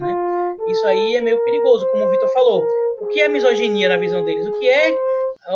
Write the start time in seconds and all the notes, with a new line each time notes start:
0.00 F4
0.58 A4
1.19 A#4
1.78 C5
2.38 A#4
2.97 G#4
4.75 C5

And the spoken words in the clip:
né? Isso aí é meio perigoso, como o Vitor falou. O que é misoginia na visão deles? O que é a